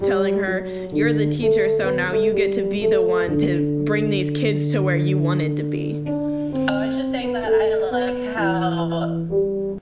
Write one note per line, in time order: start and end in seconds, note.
0.00 0.47 G3
0.47 0.92 F#3
0.92 1.38 D3
1.41 1.82 A3
1.82 2.06 B3
2.11 2.32 A3
2.32 2.79 G3
2.80 3.27 A3
3.27 6.05 D3
6.05 6.52 D4
6.52 7.21 C4
7.21 7.44 B3
7.45 7.90 A3
7.90 8.36 B3
8.36 9.29 E3
9.30 9.77 G3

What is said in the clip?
telling her, You're the teacher, so now you get to be the one to bring these kids to where you wanted to be. Oh, I was just saying that I like how